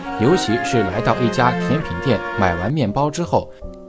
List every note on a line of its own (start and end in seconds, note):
0.00 0.22 A#3
0.00 0.22 C#4
0.00 0.47 A#4
0.00 0.48 F#5
0.22 0.49 C4
0.22 0.43 D#4
0.43 0.66 F4
0.43 0.69 G#4
0.43 0.90 F5
0.50 0.92 C#4
0.67 0.89 F#4
0.67 0.92 A#4
0.90 1.14 G#3
0.90 1.34 G#4
0.90 1.82 C5
0.90 1.35 D#5
1.14 1.35 F#3
1.34 1.80 F3
1.34 1.79 A4
1.34 1.58 F5
1.58 1.79 D#5
1.79 2.70 A#3
1.79 2.70 F4
1.79 2.70 A#4
1.79 2.69 C#5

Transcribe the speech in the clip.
尤其是来到一家甜品店买完面包之后，